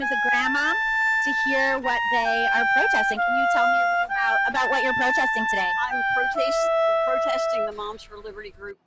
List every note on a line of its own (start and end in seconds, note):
0.00 0.42 G#5
0.42 1.79 A5
1.83 2.24 A#5
2.24 3.15 G5
3.15 4.06 F5
4.07 4.53 G5
4.53 5.89 A5
5.89 6.34 G5
6.34 7.71 E5